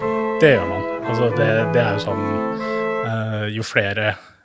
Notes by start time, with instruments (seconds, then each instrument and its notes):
0.00 double bass A3, horn A4, saxophone C5, trumpet E5
0.50 double bass G#3, horn E4, saxophone B4
1.02 double bass A3, saxophone A4, trumpet C5
1.27 double bass D3, horn F4, saxophone B4, trumpet D5
1.53 double bass E3, horn E4, saxophone G#4, trumpet B4
1.82 horn D4
2.04 double bass A3, horn C4, saxophone E4, trumpet A4
2.56 horn A4, saxophone C5, trumpet E5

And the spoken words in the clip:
Det gjør man. Altså det, det er jo sånn uh, Jo flere